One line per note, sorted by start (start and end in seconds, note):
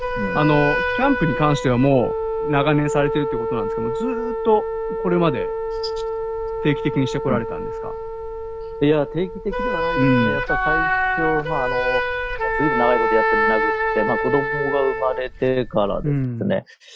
0.00 1.89 B4
1.89 9.51 A4
9.51 10.46 B4
10.47 11.42 F#4
11.45 12.39 B4
12.39 15.24 A4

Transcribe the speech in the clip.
うんあの、キャンプに関してはもう長年されてるってことなんですけども、ずーっとこれまで定期的にしてこられたんですか、いや、定期的ではないですね。うんやっぱ最初、まあ、あの、もうずいぶん長いことやってなくって、まあ、子供が生まれてからですね。